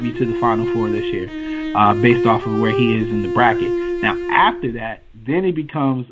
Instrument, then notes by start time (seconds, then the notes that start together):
viola
0.00 D#4
0.13 F4
1.26 D#4
1.84 F4
2.40 G4
2.97 F4